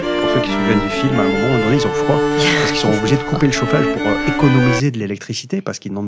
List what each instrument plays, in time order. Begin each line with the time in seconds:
0.00 cello A#3, viola D4, violin F4 D5
0.22 cello A3
0.46 cello G3, violin A#4 E5
0.88 cello A3, viola C#4, violin A4
1.11 violin F5
1.34 cello D3, viola D4
1.79 violin F#5
3.52 cello A3, viola C#4, violin E5
3.96 cello D4, viola D4, violin F#5
4.20 cello C#4
4.38 cello B3, violin B4 G5
4.60 viola E4, violin C#5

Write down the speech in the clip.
Pour ceux qui se souviennent du film, à un moment donné, ils ont froid, parce qu'ils sont obligés de couper le chauffage pour économiser de l'électricité, parce qu'ils n'en